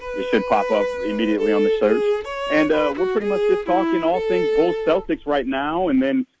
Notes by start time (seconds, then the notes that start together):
0.00 B4
1.37 A4
1.82 G#4
2.24 C#5
2.72 B4
2.97 F#4
3.20 G#4
3.66 E4
4.12 A4